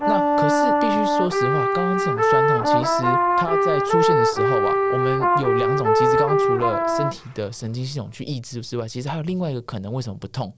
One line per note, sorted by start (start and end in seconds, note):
0.00 1.29 D4
1.30 2.17 G4
2.17 2.60 A4
2.62 2.82 D4
2.82 3.03 E4
3.03 3.46 F4
3.47 3.89 G4
3.89 4.32 A4
4.35 5.21 G4
5.21 5.43 F4
5.43 5.84 G4
5.84 6.27 A4
6.27 6.59 G4
6.60 6.71 F4
6.71 7.15 E4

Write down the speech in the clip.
那可是必须说实话，刚刚这种酸痛，其实它在出现的时候啊，我们有两种机制。刚刚除了身体的神经系统去抑制之外，其实还有另外一个可能，为什么不痛？